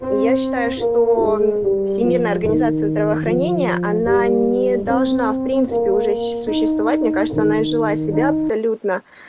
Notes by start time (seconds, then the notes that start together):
0.01 C4
0.80 A#3
1.22 G#3
1.63 G3
2.03 F3
2.44 D#3
3.24 F3
4.05 G3
4.86 C4
5.71 A#3
6.46 D#4
7.32 D#3
8.12 D#4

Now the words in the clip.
И я считаю, что Всемирная организация здравоохранения, она не должна, в принципе, уже существовать. Мне кажется, она изжила себя абсолютно.